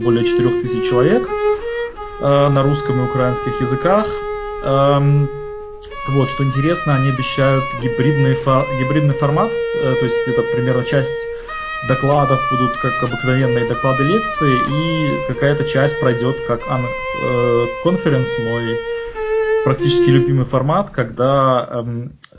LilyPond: \new Staff \with { instrumentName = "viola" } { \time 4/4 \tempo 4 = 94 f'4 fis'4 gis'8 ais'8 gis'4~ | gis'1~ | gis'4~ gis'16 cis''4 dis''4 cis''8.~ | cis''16 ais'4 c''4 ais'4.~ ais'16~ |
ais'2 dis''4 d''4 | dis''8 f''8 ais'8 dis''4 d''8 c''4 | ais'2 c''2 | ais'2 a'4 f'4 | }